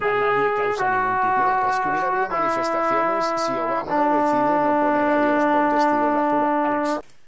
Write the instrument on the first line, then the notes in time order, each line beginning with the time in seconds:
trombone
0.00 G#4
0.78 F#4
2.30 E4
3.89 D4